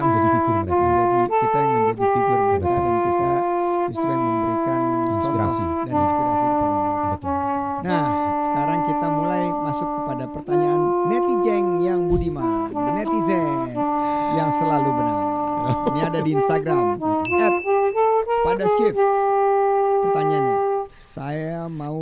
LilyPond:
\new Staff \with { instrumentName = "saxophone" } { \time 4/4 \tempo 4 = 92 e'4 f'4 a'4 g'4 | f'2 e'2~ | e'4 d'2 cis'4 | d'1 |
f'2. e'8 d'8 | e'4 d'2.~ | d'4 g'8 f'8 dis'8 f'8 g'8 a'8 | ais'8 gis'8 g'2. | }